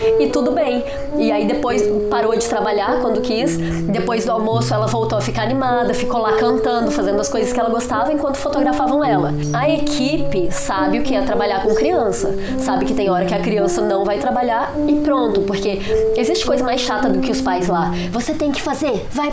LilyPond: \new Staff \with { instrumentName = "tuba" } { \time 4/4 \tempo 4 = 106 a8 b8 cis'4 d'4 gis4 | ais4 b4 e4 fis4 | b,2 b4 a4 | d'8 cis'8 b4 cis'4 d'4 |
d4 d'4 cis'4 d'8 c'8 | ais8 a8 ais8 g8 c'4 f4 | f'4 cis'4 d'4 g4 | a4 b4 c'4 f4 | }